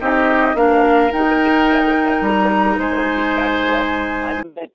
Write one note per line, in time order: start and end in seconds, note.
0.00 0.54 C4
0.00 0.55 D#4
0.00 0.56 G4
0.00 0.56 D#5
0.54 1.09 A#3
0.54 1.11 D4
0.54 2.78 A#4
0.54 1.12 F5
1.11 4.43 D#4
1.11 2.21 D#4
1.11 2.23 G5
2.21 2.76 G3
2.21 2.79 A#5
2.77 4.43 G#3
2.77 4.43 C5
2.77 4.43 G#5